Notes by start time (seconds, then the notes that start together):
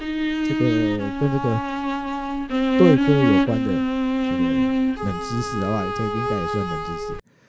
0.00 D#4
0.98 C#4
2.50 C4
2.96 C#4
3.46 C4
4.96 G#4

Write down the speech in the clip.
这个跟这个对歌有关的这个冷知识的话，这个应该也算冷知识。